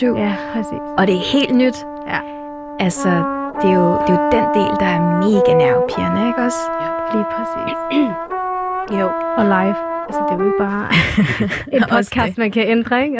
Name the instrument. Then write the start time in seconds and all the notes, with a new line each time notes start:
trombone
0.00 D4
2.94 C#4
3.55 D4
5.31 B3
5.94 E4
8.30 F#4
8.90 E4
10.10 D4
10.38 G4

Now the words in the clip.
Ja, præcis. og det er helt nyt. Ja. Altså, det er, jo, det er jo den del, der er mega nervepirrende, ikke også? Lige præcis. Jo. Og live. Altså, det er jo ikke bare en podcast, man kan ændre, ikke?